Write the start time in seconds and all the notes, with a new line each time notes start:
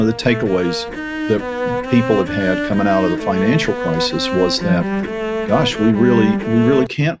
0.00 A#3
0.24 A3
0.46 A#3
0.94 D#4
1.39 B3
1.84 C4
2.27 D4
2.73 D#4
3.19 A3
3.67 B3
4.11 C4
4.61 F3
4.80 G3
5.05 A3
5.49 B3
5.73 A3
5.93 G3
6.43 A3